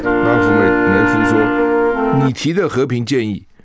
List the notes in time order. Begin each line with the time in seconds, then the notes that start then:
0.00 A#2 D4 F4 A#4
1.56 A#3
1.91 A3 C4